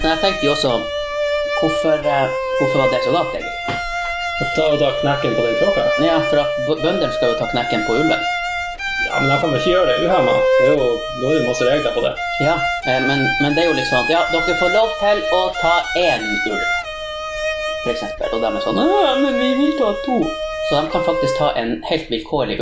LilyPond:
\new Staff \with { instrumentName = "violin" } { \time 4/4 \tempo 4 = 89 dis''4 d''2 c''4~ | c''4 f''2 d''4~ | d''2 dis''4 f''4~ | f''4 g''8 f''8 dis''4 c''4 |
dis''2 f''4 g''4 | gis''4 f''4 dis''4 f''8 fis''16 gis''16 | fis''8 f''8 dis''2 cis''4~ | cis''2 dis''4 c''4 | }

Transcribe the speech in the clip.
men jeg tenkte jo også hvorfor, eh, hvorfor var det så galt, egentlig? Å ta, ta knekken på den kråka? Ja, for at bøndene skal jo ta knekken på ulven. Ja, men de kan vel ikke gjøre det uhemma? Det er jo, nå er det jo masse regler på det. Ja, eh, men, men det er jo litt sånn at ja, dere får lov til å ta én ulv, eksempel. Og de er sånn ja, men vi vil ta to. Så de kan faktisk ta en helt vilkårlig